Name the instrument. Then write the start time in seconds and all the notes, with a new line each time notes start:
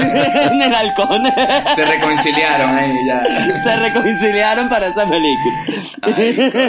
flute
0.00 F5
0.82 G5
1.62 A5
3.20 G5
4.84 A5